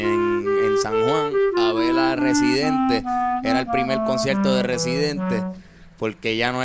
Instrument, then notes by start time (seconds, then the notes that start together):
clarinet
0.00 F4
0.42 G4
0.88 A4
1.31 G4
1.52 F4
1.73 E4
2.14 D4
2.58 C4
3.01 B3
3.41 C4
3.65 A#3
3.85 A3
4.27 G3
4.66 E3
5.13 F#3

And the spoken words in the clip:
en, en San Juan a ver a Residente. Era el primer concierto de Residente porque ya no